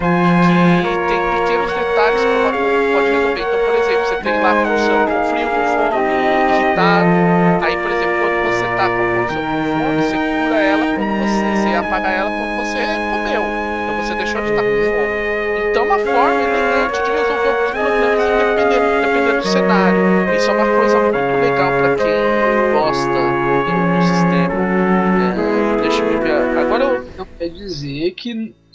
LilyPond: <<
  \new Staff \with { instrumentName = "trumpet" } { \time 4/4 \tempo 4 = 71 gis''4 cis''4 fis''4 f''4 | fis''4 gis''8 fis''8 f''4 dis''4~ | dis''4 d''2 g''4~ | g''4 ais''4 gis''2~ |
gis''4 dis''2 f''4 | fis''4 gis''8 fis''8 f''4 dis''4~ | dis''4 f''4 dis''4 cis''4~ | cis''4 a'4 gis'4 fis'4 | }
  \new Staff \with { instrumentName = "flute" } { \time 4/4 c''4 ais'4 cis''2~ | cis''4 c''8 ais'8 gis'4 g'4 | a'4 ais'2.~ | ais'2 c''2~ |
c''2. cis''4~ | cis''4 dis''4. cis''4. | c''4 cis''4 c''4 gis'4~ | gis'4 fis'4 e'2 | }
  \new Staff \with { instrumentName = "horn" } { \time 4/4 f'2 ais'4 gis'4 | ais'4 dis'4. d'8 dis'4 | f'2. dis'4~ | dis'1~ |
dis'4 gis'2. | ais'4 gis'2 ais'4 | gis'2~ gis'8 fis'8 f'4 | cis'2 b2 | }
  \new Staff \with { instrumentName = "cello" } { \time 4/4 f4 ais4. c'8 cis'4 | ais4 gis4 ais4 c'4 | f4 ais4 ais,4 dis4 | dis'4 g4 gis2~ |
gis2. cis'8 c'8 | ais4 c'4 cis'4 fis4 | gis4 cis4 gis4 cis4 | f4 fis4 gis8 a8 b4 | }
>>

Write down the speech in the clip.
e que tem pequenos detalhes como, a, como pode resolver. Então, por exemplo, você tem lá a condição com frio, com fome, irritado. Aí, por exemplo, quando você tá com a condição com fome, você cura ela quando você. Você apaga ela quando você comeu. Então você deixou de estar uhum. tá com fome. Então é uma forma elegante de resolver alguns problemas independendo, dependendo do cenário. Isso é uma coisa muito legal para quem gosta do, do sistema. É, deixa eu me ver. Agora eu. Não quer dizer que